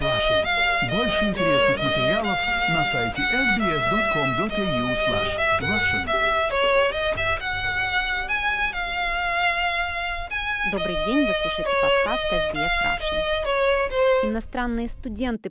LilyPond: \new Staff \with { instrumentName = "violin" } { \time 4/4 \tempo 4 = 134 dis''4 f''4 dis''4 cis''4 | dis''4 f''2 fis''4 | e''2 dis''2 | e''8 fis''4 e''4 cis''4 dis''8 |
e''8 fis''2 gis''4 f''8~ | f''2. gis''4 | dis''2 cis''4 dis''4 | f''4 dis''4 cis''4 c''4 | }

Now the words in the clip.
Russian. Больше интересных материалов на сайте sbs.com.au slash russian. Добрый день, вы слушаете подкаст SBS Russian. Иностранные студенты